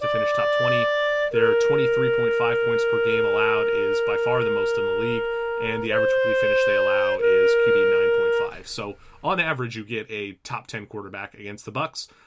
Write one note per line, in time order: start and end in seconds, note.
0.00 1.30 D5
1.31 5.87 A#4
5.89 7.19 C5
7.19 8.50 A#4